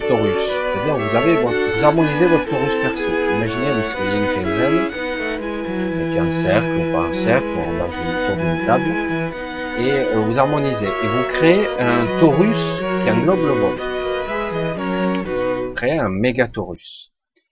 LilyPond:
<<
  \new Staff \with { instrumentName = "violin" } { \time 4/4 \tempo 4 = 122 d''2 e''4 fis''4 | gis''4 a''4 gis''4 fis''4~ | fis''4 e''4 fis''4 gis''4~ | gis''1 |
fis''4 gis''2 fis''4~ | fis''4 dis''4 e''4 dis''4 | e''8 dis''8 cis''2 b'4 | dis''4 e''8 dis''8 cis''4 b'4 | }
  \new Staff \with { instrumentName = "violin" } { \time 4/4 a'4 b'4 cis''4 a'4 | b'4 a'4 gis'4 cis''4 | b'4 gis'4 b'2~ | b'1~ |
b'1~ | b'2 cis''4 b'4~ | b'2 ais'4 fis'4 | b'2 ais'4 fis'4 | }
  \new Staff \with { instrumentName = "viola" } { \time 4/4 fis'4. g'4 a'8 fis'8 e'8 | d'4 e'2. | dis'4 e'4 dis'4 e'4~ | e'1 |
dis'4 e'2 dis'4~ | dis'4 gis'4 fis'2 | e'8 fis'8 gis'4 fis'8 e'8 dis'4 | fis'4 gis'4 cis'4 dis'4 | }
  \new Staff \with { instrumentName = "cello" } { \time 4/4 d'8 cis'8 b4 a4 d'8 cis'8 | b4 c'4 b4 a4 | b4 cis'4 b8 a8 gis8 fis8 | e2~ e8 fis8 gis8 a8 |
b4 e8 fis8 gis8 e8 b4~ | b2 ais4 b8 ais8 | gis8 fis8 e4 fis4 b,4 | b8 ais8 gis8 e8 fis4 b,4 | }
>>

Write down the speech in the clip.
c'est-à-dire vous avez votre, vous harmonisez votre torus perso. Imaginez vous soyez une quinzaine, mettez un cercle ou pas un cercle dans une autour d'une table et euh, vous harmonisez et vous créez un torus qui englobe le vôtre. Vous créez un méga torus.